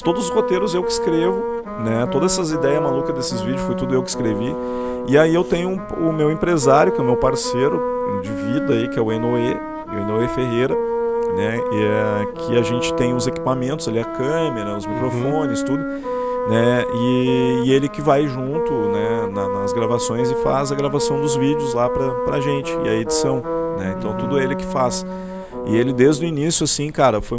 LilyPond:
\new Staff \with { instrumentName = "bassoon" } { \time 4/4 \tempo 4 = 73 b4 ais4 gis8 fis8 e4 | fis4 b,2 gis4 | ais4 b4 cis'4 dis'4 | e'4 ais4 b4 e4~ |
e4 e'4 dis'8 cis'4 b8~ | b4 ais8 gis4 ais4 b8~ | b8 ais8 gis8 ais4 b4 e8 | dis8 e8 fis2 b,4 | }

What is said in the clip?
todos os roteiros eu que escrevo, né? Todas essas ideias malucas desses vídeos foi tudo eu que escrevi. E aí eu tenho um- o meu empresário, que é o meu parceiro de vida aí, que é o Enoe, o Enoe Ferreira, né? E, é, que a gente tem os equipamentos ali, a câmera, os microfones, tudo. Né? E, e ele que vai junto né, na- nas gravações e faz a gravação dos vídeos lá pra, pra gente, e a edição. Né? Então Uhum. tudo ele que faz. E ele desde o início, assim, cara, foi